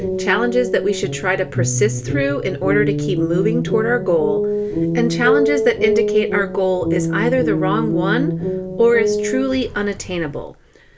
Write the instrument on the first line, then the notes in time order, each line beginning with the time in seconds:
tuba
0.00 F#3
1.03 C#3
1.54 B2
2.08 C#3
2.62 D3
3.13 E3
3.67 F#3
4.19 G#3
4.72 E3
5.22 A3
5.78 G#3
6.29 F#3
6.82 E3
7.37 D#3
7.87 E3
8.42 F#3
8.92 G#3